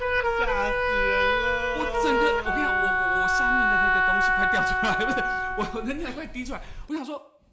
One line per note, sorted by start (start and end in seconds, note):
0.00 0.23 B4
0.23 0.46 A#4
0.46 1.92 B4
1.92 2.42 A#4
2.44 5.89 F#4